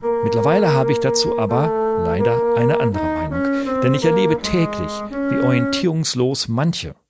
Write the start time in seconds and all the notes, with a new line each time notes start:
0.02 A#3
1.48 A3
2.18 A#3
2.93 D#4
3.30 C#4
3.64 C4
4.01 A#3
4.42 G#3
5.09 C#4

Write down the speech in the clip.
Mittlerweile habe ich dazu aber leider eine andere Meinung, denn ich erlebe täglich, wie orientierungslos manche